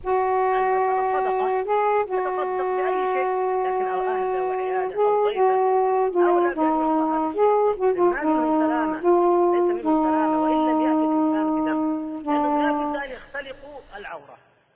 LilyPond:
\new Staff \with { instrumentName = "saxophone" } { \time 4/4 \tempo 4 = 147 fis'1 | gis'4 fis'2.~ | fis'1 | gis'4 fis'2 f'4 |
dis'2 gis'4 fis'8 f'8 | dis'2 f'2 | dis'1~ | dis'2 d'2 | }